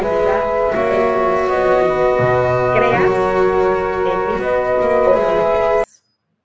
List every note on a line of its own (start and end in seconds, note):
0.00 0.73 G#3
0.00 0.72 G#4
0.00 0.73 B4
0.00 1.48 E5
0.72 1.46 A#3
0.72 5.11 F#4
0.72 1.83 C#5
1.46 2.19 B3
1.46 2.92 D#5
1.86 2.96 B4
2.19 2.92 B2
2.92 4.39 F#3
2.92 4.41 A#4
2.92 4.38 C#5
4.39 4.75 B3
4.39 5.84 B4
4.39 5.14 D#5
4.80 5.15 A#3
5.13 5.84 G#3
5.13 5.84 G#4
5.13 5.84 E5